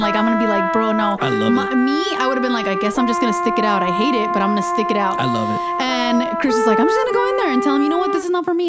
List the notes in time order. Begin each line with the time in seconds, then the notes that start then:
0.00 E4
1.18 G4
2.96 F4
5.87 E4
6.47 A4
7.07 G4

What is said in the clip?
Like I'm gonna be like, bro, no. I love it. Me, I would have been like, I guess I'm just gonna stick it out. I hate it, but I'm gonna stick it out. I love it. And Chris is like, I'm just gonna go in there and tell him, you know what, this is not for me.